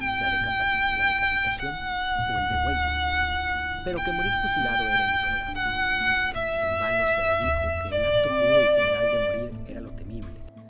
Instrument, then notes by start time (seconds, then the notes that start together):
violin
0.00 G5
1.58 F#5
3.97 G5
5.54 F#5
6.34 E5
7.91 D5